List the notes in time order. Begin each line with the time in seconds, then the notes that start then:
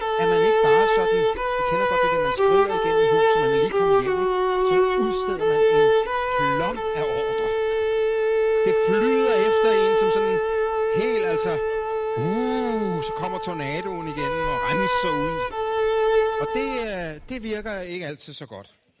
0.00 A4
1.36 B4
2.37 G4
2.69 A4
3.71 G4
4.05 F#4
5.38 A4
6.06 B4
6.75 A4
14.17 B4
15.50 A4